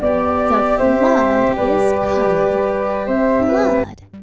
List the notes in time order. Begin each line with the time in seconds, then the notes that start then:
0.00 B3 G4 D5
0.77 C4 C5 E5
1.55 G3 B4 D5
3.06 C4 C5 E5
3.48 B4